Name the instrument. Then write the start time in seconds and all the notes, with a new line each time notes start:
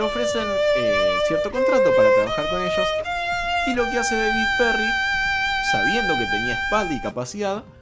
violin
0.00 D5
1.54 C5
2.26 D#5
3.04 F5
3.77 G5